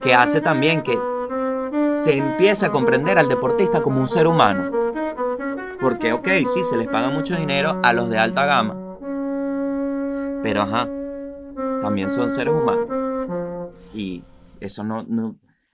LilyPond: \new Staff \with { instrumentName = "bassoon" } { \time 4/4 \tempo 4 = 140 c'8 d'8 dis'4 b4 c'4 | d'4 dis'4 gis8 ais8 b4 | ais4 gis8 ais8 b8 cis'8 ais8 dis'8 | b8 cis'8 fis'8 f'8 dis'8 cis'8 b4 |
cis'4 fis2.~ | fis4 cis'2.~ | cis'2. c'4 | cis'4 ais4 c'4 f4 | }